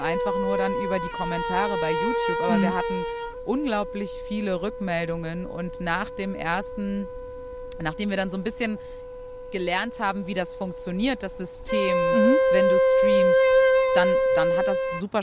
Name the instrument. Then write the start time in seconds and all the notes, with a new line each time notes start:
violin
0.00 B4
1.11 A#4
3.33 B4
11.67 C5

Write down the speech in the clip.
einfach nur dann über die Kommentare bei YouTube. Aber mhm. wir hatten unglaublich viele Rückmeldungen und nach dem ersten Nachdem wir dann so ein bisschen gelernt haben, wie das funktioniert, das System, mhm. wenn du streamst, dann, dann hat das super